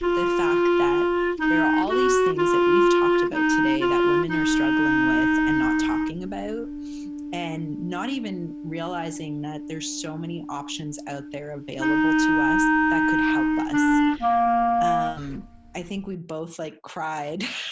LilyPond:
\new Staff \with { instrumentName = "clarinet" } { \time 4/4 \tempo 4 = 127 f'2. dis'4 | fis'4 f'2 dis'4 | f'4 dis'2.~ | dis'4 d'2.~ |
d'1~ | d'1~ | d'4 dis'2.~ | dis'4 d'4 ais2 | }